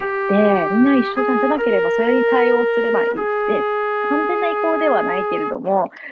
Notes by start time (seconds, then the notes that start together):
0.00 G4
1.16 G#4
1.58 A#4
3.16 G#4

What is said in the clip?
で、みんな一緒じゃんじゃなければ、それに対応する、まあ、で完全な意向ではないけれども、